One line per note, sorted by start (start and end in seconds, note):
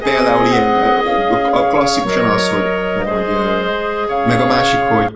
0.00 1.04 C4
0.00 2.04 G#4
0.00 1.52 D#5
0.00 0.50 G#5
0.50 1.01 F#5
1.04 2.04 C#4
1.04 2.06 F5
1.52 3.04 C#5
2.04 3.06 F#3
2.04 3.06 A#4
2.04 4.09 D#5
3.05 4.07 G#3
3.05 5.08 G#4
3.05 4.07 C5
4.08 5.08 C#3
4.08 5.08 C#5
4.08 5.08 F5